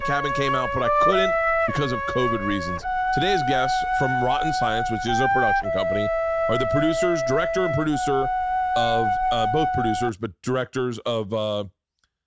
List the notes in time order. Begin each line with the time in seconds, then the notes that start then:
0.00 C#5
0.84 D5
1.12 E5
1.67 C#5
2.82 F#5
5.06 G5
5.62 E5
7.86 F#5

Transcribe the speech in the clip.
cabin came out, but I couldn't because of COVID reasons. Today's guests from Rotten Science, which is our production company, are the producers, director and producer of uh, both producers, but directors of uh,